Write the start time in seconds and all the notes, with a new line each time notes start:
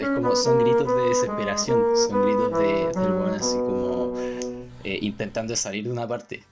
0.00 C#4
0.22 B3
0.43 A#3
0.84 B3
1.26 G#3
1.66 A#3
2.11 B3
2.50 E3
2.94 F#3
3.38 B2